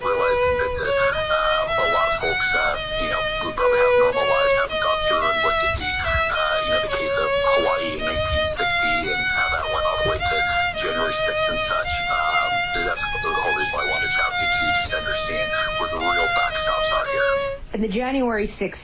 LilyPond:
\new Staff \with { instrumentName = "violin" } { \time 4/4 \tempo 4 = 109 b'4. cis''8 dis''4 e''4 | fis''4 dis''4. b'4 cis''8~ | cis''8 dis''4 e''4 fis''8 e''8 dis''8~ | dis''8 cis''2 dis''4 f''8~ |
f''8 fis''4 dis''4 f''4 dis''8~ | dis''4. f''2 gis''8~ | gis''4 fis''4 f''4 dis''4~ | dis''4 f''4 dis''4 cis''4 | }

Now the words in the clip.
realizing that the, uh, a lot of folks, uh, you know, who probably have normal lives haven't gone through and looked at the, uh, you know, the case of Hawaii in 1960 and how that went all the way to January 6th and such. Um, that's the whole reason why I wanted to chat with you too, just to understand where the real backstops are here. In the January 6th